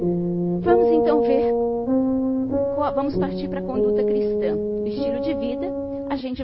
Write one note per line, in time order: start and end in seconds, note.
0.00 0.62 F3
0.65 1.86 A#3
1.86 2.48 C4
2.50 3.12 C#4
3.13 3.73 F#3
3.73 4.96 G#3
4.96 6.20 C#4